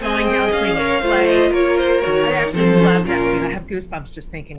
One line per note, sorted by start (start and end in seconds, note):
0.00 0.50 C4
0.00 0.77 G#4
0.00 0.77 D#5
0.00 0.25 G#5
0.25 0.50 G5
0.52 1.02 C#4
0.52 1.27 F5
0.77 1.02 A#4
0.77 1.00 C#5
1.00 1.51 A3
1.00 2.01 F4
1.00 1.50 C5
1.27 1.52 D#5
1.50 2.01 A#3
1.50 2.51 A#4
1.50 1.78 C#5
1.78 2.01 C5
2.01 2.53 D#3
2.01 2.27 F#4
2.01 2.51 C#5
2.27 2.53 D#4
2.53 3.02 F3
2.53 2.78 C4
2.53 3.04 A4
2.53 3.05 C5
2.78 2.90 C#4
2.93 3.03 D#4
3.02 3.53 A#2
3.02 3.54 C#4
3.02 3.56 F4
3.02 3.56 A#4